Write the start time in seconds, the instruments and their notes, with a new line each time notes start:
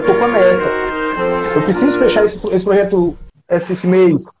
0.00 bassoon A#2, cello F4, clarinet A#4, trumpet C#5
0.58 bassoon D#3, cello F#4, trumpet C5
0.90 cello D#4
1.15 bassoon F3, cello C4, clarinet A4
1.47 cello F4
1.56 cello D#4
1.71 bassoon A#2, cello D4, clarinet F4, trumpet A#4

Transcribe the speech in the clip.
eu tô com a meta. Eu preciso fechar esse, esse projeto esse, esse mês.